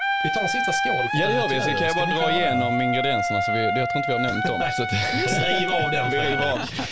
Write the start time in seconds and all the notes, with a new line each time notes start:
0.00 G5
1.09 G#5
2.18 F5
4.34 F#5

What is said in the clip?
vi tar en sista skål. för Ja det gör vi, så kan jag bara dra göra det? igenom ingredienserna, så vi, det jag tror inte vi har nämnt dem. Så att, Skriv av den vi river Fredrik. av.